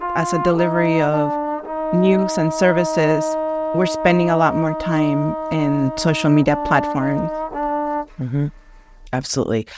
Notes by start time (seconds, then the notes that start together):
0.00 F4
0.56 D#4
1.10 D4
1.64 D#4
6.46 D4
6.97 D#4
7.53 D4